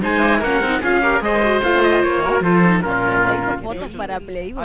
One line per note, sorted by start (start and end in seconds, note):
0.00 0.41 G#3
0.00 0.40 D#4
0.00 0.39 C5
0.00 0.42 G#5
0.39 0.61 A#3
0.39 0.63 C#4
0.39 0.79 A#4
0.39 0.82 F#5
0.61 0.81 C4
0.61 0.82 D#4
0.80 1.20 C#4
0.80 1.02 F4
0.80 1.00 G#4
0.80 1.22 F5
1.02 1.21 G4
1.02 1.22 A#4
1.20 1.60 G#3
1.20 1.41 G#4
1.20 2.24 C5
1.20 1.62 D#5
1.42 1.62 F#4
1.63 2.03 A3
1.63 2.23 F4
1.63 1.83 F5
1.83 2.03 D#5
2.03 2.40 A#3
2.03 2.43 C#5
2.24 2.43 F#4
2.24 2.43 A#4
2.40 2.80 F3
2.40 2.63 F4
2.40 2.83 A4
2.40 2.82 C5
2.64 2.83 D#4
2.82 3.63 A#2
2.82 3.63 C#4
2.82 3.64 F4
2.82 3.62 A#4